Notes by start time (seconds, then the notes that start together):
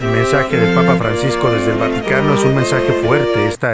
0.00 C4 G4 E5
0.49 F3 A4 F5
1.01 A#3 F4 D5
1.50 A3 C4
1.78 D#5
1.92 F5
2.00 G3 G4 A#4 D#5
2.52 A3 F4 C5
3.02 A#3 A#4 D5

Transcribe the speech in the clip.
mensaje del Papa Francisco desde el Vaticano es un mensaje fuerte, esta